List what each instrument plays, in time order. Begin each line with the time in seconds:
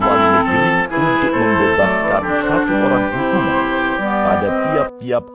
0.00 bassoon A3, clarinet C4, oboe E4, flute A4
0.44 bassoon F3, oboe A4
0.89 bassoon E3, clarinet E4, oboe G#4, flute B4
1.31 bassoon A3, oboe A4, flute C5
1.77 bassoon F#3, clarinet A3, flute D5
2.01 bassoon E3
2.18 bassoon D3, clarinet D4, oboe G4
2.42 oboe F#4, flute C5
2.66 bassoon G3, oboe G4, flute B4
3.10 bassoon C3, clarinet E4, flute C5
3.97 bassoon G3, clarinet B3, flute D5
4.44 clarinet C4, bassoon C4, flute D#5